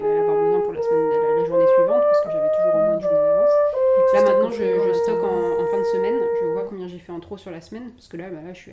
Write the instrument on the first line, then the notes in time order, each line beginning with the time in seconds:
horn
0.00 G#4
0.75 A#4
1.50 C5
1.87 D5
2.25 D#5
3.02 D5
3.73 C5
4.48 A#4